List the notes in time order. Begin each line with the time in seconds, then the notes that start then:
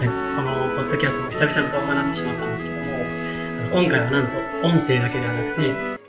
0.00 F#3 C#4 F#4 A4
0.44 G#3 B3 E4 B4
0.86 A3 C#5
1.05 G#3
1.30 F#3 A3 A4 D#5
1.53 B3
1.72 E3 C#4 E5
2.14 B3 G#4
2.37 A3 F#4
2.58 B3 G#4
3.84 A3 C#4 A4
4.08 B3 D4
4.29 C#4 E4
4.49 A3 C#4
4.71 D4 F#5
4.92 C#4
5.11 B3 B4
5.34 A3
5.54 G3 C#4 E5
5.79 B3